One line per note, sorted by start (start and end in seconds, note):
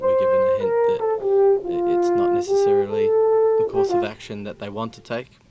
0.00 0.59 C5
0.59 0.99 A#4
0.99 1.20 A4
1.20 1.62 G4
1.63 2.46 F4
2.46 2.88 G4
2.88 3.72 A4
3.72 3.89 G4
3.89 4.09 F4